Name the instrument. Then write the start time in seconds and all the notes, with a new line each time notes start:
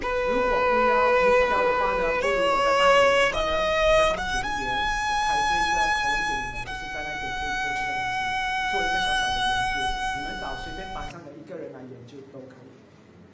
violin
0.02 B4
2.21 C#5
3.33 D#5
4.17 F#5
4.43 G#5
6.66 F#5